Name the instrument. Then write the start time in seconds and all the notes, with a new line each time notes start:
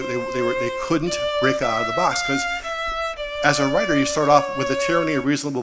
violin
0.00 C5
1.06 D5
1.61 E5
2.08 F5
2.63 E5
3.16 D5
4.20 C#5